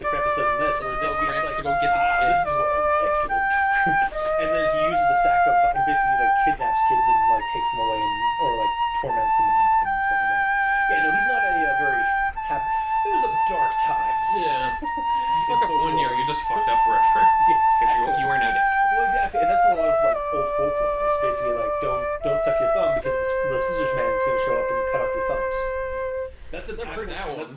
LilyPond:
\new Staff \with { instrumentName = "flute" } { \time 4/4 \tempo 4 = 73 d''4 dis''4 f''4 d''4 | g''4 dis''4 f''4 g''4 | a''4 ais''2 a''4 | g''2. a''4~ |
a''2 ais''2 | a''2 g''4. f''8 | e''8 d''2~ d''8 e''4 | c''1 | }